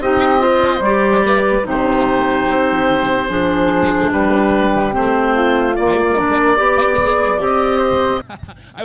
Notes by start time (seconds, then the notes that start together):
0.00 C4 D#4 G4 D#5
0.38 F4 C5
0.79 G3 D5
0.85 G4
1.25 B4
1.62 C3 D#4 G4
1.69 C5
2.48 C4
3.28 F3 D4 G#4
4.11 G3 G4 B4
4.91 A3 C4 C5
5.35 F4
5.75 A#3 D5
6.16 D4 A#4
6.56 B3 G4 D5
6.99 G#4
7.38 C4 G4 D#5
7.78 C5